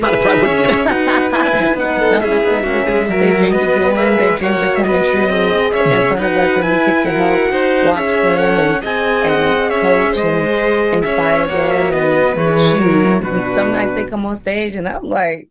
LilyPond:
<<
  \new Staff \with { instrumentName = "trumpet" } { \time 4/4 \tempo 4 = 136 e''2 fis''4 gis''4 | fis''4 e''2. | dis''4 e''4 fis''8. e''16 dis''4~ | dis''4 e''4 fis''4 gis''4 |
fis''2 e''4 fis''4 | gis''4 fis''4 e''4 dis''4~ | dis''4 e''4 fis''8 e''8 dis''4 | cis''2 b'2 | }
  \new Staff \with { instrumentName = "violin" } { \time 4/4 b'4 cis''4 b'2~ | b'8 a'8 gis'4 fis'8 gis'8 ais'4 | b'2 cis''4 b'4 | dis''4 cis''4 b'2 |
ais'4 c''4 cis''2 | dis''2 cis''4 c''4~ | c''4 cis''2 b'4~ | b'4 ais'4 fis'2 | }
  \new Staff \with { instrumentName = "horn" } { \time 4/4 gis'2 fis'4 e'4 | dis'4 e'8 dis'8 cis'4 fis'4~ | fis'4 gis'4 fis'2 | gis'2 fis'4 e'4 |
fis'2 gis'4 a'4 | gis'1~ | gis'2 fis'2 | gis'4 fis'8 e'8 d'2 | }
  \new Staff \with { instrumentName = "cello" } { \time 4/4 e'8 dis'8 cis'4 dis'4 e'4 | b4 cis'8 b8 ais8 gis8 fis4 | b4 ais8 gis8 ais4 b4 | c'4 cis'4 dis'4 e'4~ |
e'4 dis'4 cis'2 | c'2 cis'4 gis4~ | gis4 cis'4 ais4 b4 | e4 fis4 b,2 | }
>>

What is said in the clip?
Not a, I wouldn't be. A, no, this is this is what they dreamed of doing. Their dreams are coming true in Mhm. front of us, and we get to help watch them and and coach and inspire them. And the shoot, some nights they come on stage, and I'm like,